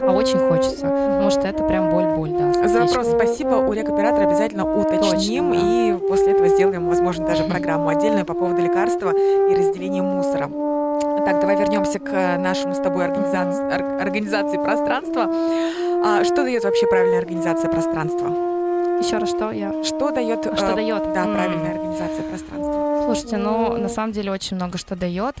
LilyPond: \new Staff \with { instrumentName = "horn" } { \time 4/4 \tempo 4 = 80 c'4 cis'4 dis'4 f'4 | ais8 c'8 d'4 dis'4 f'4 | g'4 f'8 dis'8 d'4 f'4 | g'4 cis'4 d'2 |
cis'2. d'4 | e'4 f'4 ais'4 e'4 | f'2 dis'2~ | dis'2 d'4 ais4 | }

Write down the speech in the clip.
а очень хочется, uh-huh. потому что это прям боль-боль, да. За вопрос спасибо. У рекоператора обязательно уточним, Точно, да. и после этого сделаем, возможно, даже программу отдельную по поводу лекарства и разделения мусора. Так, давай вернемся к нашему с тобой организации, uh-huh. организации пространства. А, что дает вообще правильная организация пространства? Еще раз, что я... Что дает... А что э, дает? Да, mm. правильная организация пространства. Слушайте, ну, на самом деле очень много что дает.